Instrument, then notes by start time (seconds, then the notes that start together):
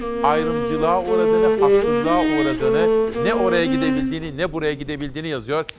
viola
0.00 A#3
1.07 A3
1.58 G3
1.82 A#3
2.05 D#4
2.60 A3
3.14 A#3
3.63 C4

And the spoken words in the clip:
ayrımcılığa uğradığını, haksızlığa uğradığını, ne oraya gidebildiğini ne buraya gidebildiğini yazıyor.